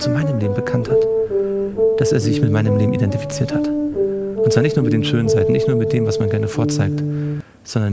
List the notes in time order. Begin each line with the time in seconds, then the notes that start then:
0.01 D4
0.20 C#4
0.41 B3
0.88 A3
1.29 G3
1.75 A3
2.21 D3
2.65 B3
3.06 C#4
3.49 D4
3.94 G3
4.35 A3
4.79 D3
5.23 A3
6.54 D3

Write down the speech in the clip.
zu meinem Leben bekannt hat. Dass er sich mit meinem Leben identifiziert hat. Und zwar nicht nur mit den schönen Seiten, nicht nur mit dem, was man gerne vorzeigt, sondern